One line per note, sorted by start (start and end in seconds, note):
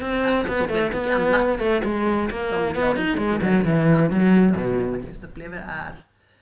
0.00 0.45 C4
0.47 0.68 B3
0.68 0.91 A3
0.92 1.58 B3
1.58 1.81 A3
1.84 2.29 G#3
2.30 2.75 A#3
2.75 2.96 B3
2.96 3.17 D#4
3.17 3.40 G#3
3.42 3.64 F#3
3.64 4.10 E3
4.10 4.55 F#3
4.56 5.01 B2